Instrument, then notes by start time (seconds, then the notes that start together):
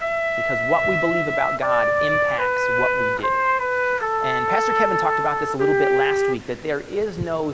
trumpet
0.00 E5
1.61 D5
2.38 B4
3.22 C5
3.59 B4
4.01 A4
5.59 G4